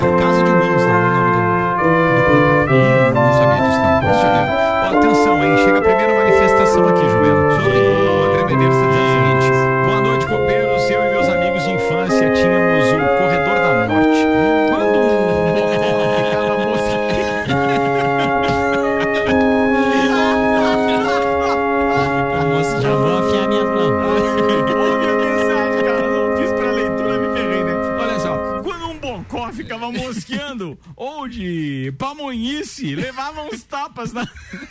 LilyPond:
<<
  \new Staff \with { instrumentName = "trumpet" } { \time 4/4 \tempo 4 = 67 c''2 d''4 e''8 a''8~ | a''8 g''4 f''4 e''4 d''8~ | d''4. c''2 f''8~ | f''4. dis''4 f''4 g''8~ |
g''8 gis''2. f''8~ | f''4 dis''8 gis''4. fis''8 f''8~ | f''4. dis''2~ dis''8~ | dis''1 | }
  \new Staff \with { instrumentName = "horn" } { \time 4/4 a'2 b'4 c''8 d''8 | e''8 f''8 e''8 a'8 b'8 c''4.~ | c''8 b'4 g'2 c''8~ | c''4 ais'8 c''4 cis''8 c''8 ais'8~ |
ais'8 c''2. gis'8~ | gis'1~ | gis'1~ | gis'1 | }
  \new Staff \with { instrumentName = "trombone" } { \time 4/4 c'4 f'2 g'8 f'8 | e'8 d'8 e'8 f'8 g'8 a'4.~ | a'8 g'8 f'8 e'2 f'8~ | f'4. gis'2 dis'8~ |
dis'2.~ dis'8 cis'8~ | cis'4. dis'8 cis'8 dis'4 cis'8~ | cis'4. c'2~ c'8~ | c'1 | }
  \new Staff \with { instrumentName = "tuba" } { \time 4/4 f2 e8 d8 c4 | c'8 b8 cis'8 d'4 a8 g8 f8 | d8 g4 c2 gis8~ | gis8 cis'4 c'4 cis'4 dis'8~ |
dis'8 gis2. cis8~ | cis8 cis'4 c'2 cis'8~ | cis'8 cis4 gis2~ gis8~ | gis1 | }
>>